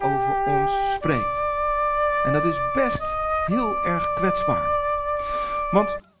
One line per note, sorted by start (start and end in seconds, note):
0.00 0.99 G4
1.00 2.99 D5
2.99 3.49 D#5
3.49 5.99 D5